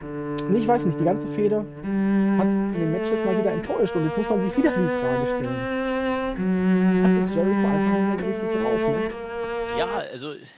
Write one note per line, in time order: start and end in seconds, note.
0.01 1.83 D3
1.83 2.73 G3
2.73 3.64 A3
3.65 4.53 A#3
4.53 5.44 B3
5.44 6.35 C4
6.37 7.27 F#3
7.27 8.18 G3
8.20 9.10 A3
9.10 10.00 A#3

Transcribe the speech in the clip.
Nee, ich weiß nicht, die ganze Fehde hat in den Matches mal wieder enttäuscht und jetzt muss man sich wieder die Frage stellen. hat es Jericho einfach nicht mehr so richtig drauf, ne? Ja, also